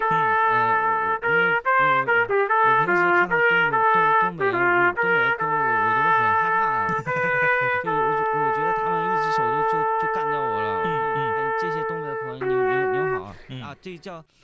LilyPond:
\new Staff \with { instrumentName = "trumpet" } { \time 4/4 \tempo 4 = 145 a'2. ais'4 | c''4 ais'8 g'8 a'4 f'4 | ais'4 a'4. g'8 f'4 | ais'4 a'2.~ |
a'4 b'2 a'4~ | a'1~ | a'1~ | a'2 fis'2 | }